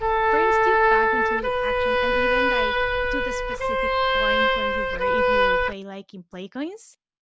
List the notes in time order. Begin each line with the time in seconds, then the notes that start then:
0.00 A4
1.43 B4
3.59 C5
4.99 B4